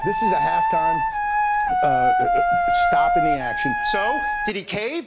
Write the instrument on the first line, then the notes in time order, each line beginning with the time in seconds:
flute
0.00 A5
1.12 G#5
1.67 F#5
2.24 F5
3.38 G#5